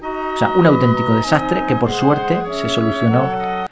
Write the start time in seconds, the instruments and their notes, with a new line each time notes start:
0.00 bassoon D#4, clarinet F#4, oboe D#5, flute A#5
0.60 bassoon B3, flute B5
0.94 flute A#5
1.22 bassoon C4, clarinet D#4, flute G#5
1.83 bassoon G#3, clarinet G#4, oboe C5, flute F#5
2.43 bassoon C#4, oboe C#5, flute E5
3.06 bassoon F#3, clarinet A4, flute F#5
3.39 oboe D#5